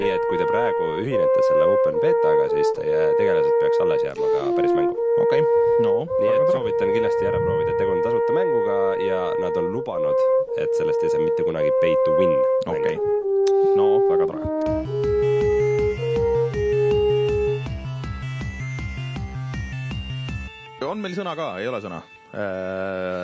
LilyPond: \new Staff \with { instrumentName = "horn" } { \time 4/4 \tempo 4 = 109 ais'2 c''4. ais'8~ | ais'8 a'8 ais'2~ ais'8 a'8 | f'4 ais'2 c''4 | ais'1~ |
ais'2 c''4 ais'4~ | ais'4 c''2 ais'8 gis'8 | g'2 dis'4 gis'4~ | gis'4 ais'4 gis'2 | }